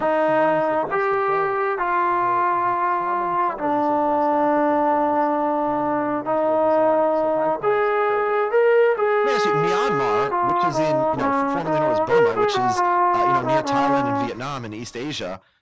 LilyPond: \new Staff \with { instrumentName = "trombone" } { \time 4/4 \tempo 4 = 134 dis'2 g'2 | f'1 | d'1~ | d'2 dis'2~ |
dis'4 gis'2 ais'4 | gis'2. f'4 | dis'4 cis'4 dis'4 ais'8 gis'8 | fis'8 f'4. dis'8 cis'4. | }